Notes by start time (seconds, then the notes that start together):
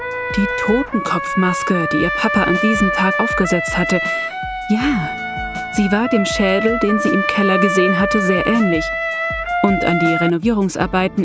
0.00 B4
0.91 C#5
1.73 D5
3.44 E5
4.30 F#5
6.04 E5
6.87 D5
8.59 E5
9.45 F5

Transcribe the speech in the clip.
Die Totenkopfmaske, die ihr Papa an diesem Tag aufgesetzt hatte. Ja, sie war dem Schädel, den sie im Keller gesehen hatte, sehr ähnlich. Und an die Renovierungsarbeiten